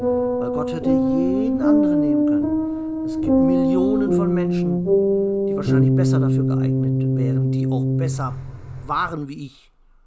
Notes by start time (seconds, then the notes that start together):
0.00 B3
0.83 C4
1.61 D4
2.42 D#4
3.26 C4
4.06 F3
4.85 G3
5.66 C3